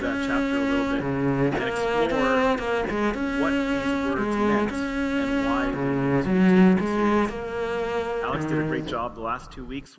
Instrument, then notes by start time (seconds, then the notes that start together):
cello
0.00 C#4
1.00 C#3
1.58 A#3
2.10 C4
2.58 A#3
2.90 G#3
3.14 C#4
4.16 G#3
4.69 C#4
5.73 C#3
6.24 F#3
6.79 G#3
7.29 A#3
8.33 D#3